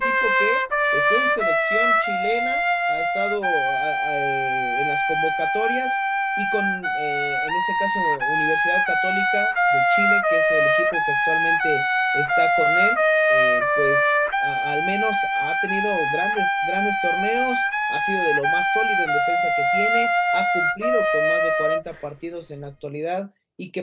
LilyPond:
\new Staff \with { instrumentName = "trumpet" } { \time 4/4 \tempo 4 = 88 c''4 d''4 e''4 f''4~ | f''4 g''2.~ | g''2 fis''4 ais''4 | gis''4 fis''4 f''4 dis''4 |
gis''4 fis''4 f''4 dis''4 | d''4 g''2 gis''4 | g''2 gis''4 g''4 | f''2~ f''8 dis''4. | }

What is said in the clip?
tipo que está en selección chilena, ha estado eh, en las convocatorias y con, eh, en este caso, Universidad Católica de Chile, que es el equipo que actualmente está con él, pues al menos ha tenido grandes, grandes torneos, ha sido de lo más sólido en defensa que tiene, ha cumplido con más de 40 partidos en la actualidad y que